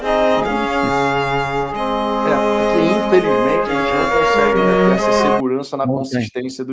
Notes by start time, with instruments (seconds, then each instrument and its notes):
0.00 cello C4, trombone D#4, saxophone G#4, violin D#5
0.44 cello C#4, trombone C#4, violin F5
0.87 cello C#3
1.72 cello G#3, trombone C4, violin D#5
3.22 trombone G#4, saxophone C5
3.66 cello C#4, saxophone C#5, violin F5
3.91 cello C4
4.09 cello A#3, trombone A#4
4.33 cello G#3
4.54 cello F#3, violin D#5
4.97 cello G#3, trombone G#4, saxophone C5
5.18 trombone F#4